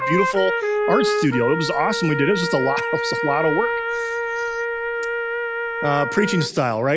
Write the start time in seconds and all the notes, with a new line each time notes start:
0.00 C5
0.35 A#4
0.62 G#4
1.31 A#4